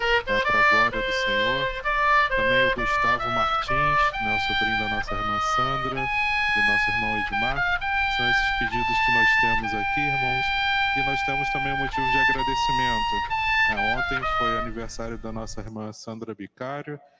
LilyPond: \new Staff \with { instrumentName = "oboe" } { \time 4/4 \tempo 4 = 131 ais'8 c''8 d''4 c''2 | d''4 c''4 d''4 e''4 | d''4 g''2 dis''4~ | dis''4 gis''2. |
g''8 f''8 g''2 a''4~ | a''4 g''2.~ | g''2 a''4 ais''4~ | ais''4 a''4 g''8 f''8 dis''4 | }